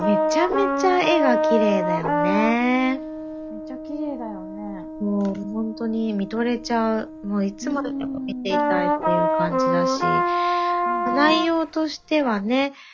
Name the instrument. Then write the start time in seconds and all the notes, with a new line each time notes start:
trombone
0.00 D#4
0.52 C#4
1.01 D#4
2.06 D4
2.53 D#4
8.49 D4
9.02 D#4
9.50 C4
9.99 F4